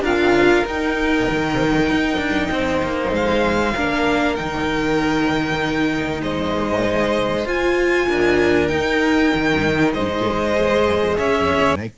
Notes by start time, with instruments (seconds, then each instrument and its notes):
0.00 cello D4, viola F4, violin A#4 F5
0.65 cello D#4, viola D#4, violin G5
1.30 cello D#3
1.90 cello D#4
2.17 cello D4
2.51 cello C4, violin C5
2.82 cello A#3
3.11 cello G#3, violin F5
3.74 cello A#3, viola D4, violin A#4
4.35 cello D#3, viola D#4, violin G5
6.22 cello G#3, violin C5 D#5
7.45 cello F4, viola F4, violin G#5
8.07 cello D4, violin A#4
8.67 viola D#4, cello D#4, violin G5
9.34 cello D#3
9.93 cello G#3, violin C5 D#5
10.55 viola G#4
11.17 cello C#4, violin C#5 E5